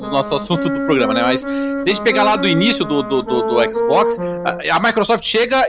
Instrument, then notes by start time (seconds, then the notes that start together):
bassoon
0.00 G#3
0.51 C#4
0.96 C4
1.40 C#4
1.87 G#3
2.09 C4
2.33 C#4
2.80 G#3
3.25 A3
3.72 A#3
4.16 F3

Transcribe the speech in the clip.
do nosso assunto do programa, né? Mas se a gente pegar lá do início do, do, do, do Xbox, a, Microsoft chega